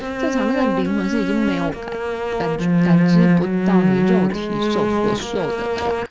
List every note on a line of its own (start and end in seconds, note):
0.00 0.85 C4
0.85 1.72 C#4
1.72 2.58 A#3
2.58 3.42 F3
3.42 4.29 F#3
4.32 5.19 G#3
5.20 6.06 A#3